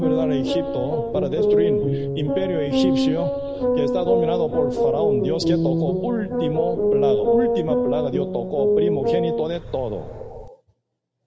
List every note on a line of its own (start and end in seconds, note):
0.00 0.45 C4
0.46 0.90 C#4
0.90 1.13 A#3
1.13 1.35 F#3
1.36 1.81 G#3
1.82 2.26 C#3
2.26 2.70 C#4
2.70 3.14 C4
3.14 3.59 C#4
3.60 4.04 B3
4.04 4.49 A#3
4.52 4.74 B3
4.75 4.96 A#3
4.96 5.18 G#3
5.18 5.41 F#3
5.41 5.86 E3
5.86 6.30 F#3
6.30 6.53 B3
6.53 6.76 A#3
6.77 7.22 G#3
7.24 7.67 A#3
7.67 8.12 B3
8.12 8.56 F#3
8.56 9.01 G#3
9.03 9.48 A#3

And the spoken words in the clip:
¿verdad?, Egipto para destruir imperio egipcio, que está dominado por Faraón, Dios que tocó último plaga, última plaga, Dios tocó primogénito de todo.